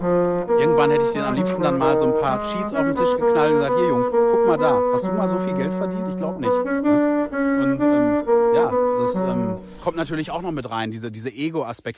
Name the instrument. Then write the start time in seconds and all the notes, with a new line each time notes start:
bassoon
0.00 F3
0.47 A#3
1.13 G#3
1.36 F#3
1.58 F3
1.79 D#3
2.28 G#3
2.71 C#4
2.95 B3
3.19 A#3
3.65 B3
4.11 A#3
4.56 B3
5.01 F#3
6.42 B3
6.64 C#4
6.82 D4
7.31 C#4
7.78 D4
8.26 A#3
8.68 B3
9.13 F#3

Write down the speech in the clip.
irgendwann hätte ich den am liebsten dann mal so ein paar Cheats auf den Tisch geknallt und gesagt, hier Jung, guck mal da, hast du mal so viel Geld verdient? Ich glaube nicht. Ne? Und ähm, ja, das ähm, kommt natürlich auch noch mit rein, diese, diese Ego-Aspekt.